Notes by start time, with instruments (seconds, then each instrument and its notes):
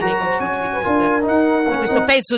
0.00 tuba F#3, trombone F#4, horn A#4, trumpet A#5
0.23 horn C5
0.39 tuba C#4, horn C#5, trumpet G#5
0.73 horn B4
0.83 tuba D4, trombone F4, horn A#4
1.22 trombone D#4, tuba D#4, trumpet F#5
1.67 tuba A#3, trombone C#4
1.87 tuba C4, trombone D#4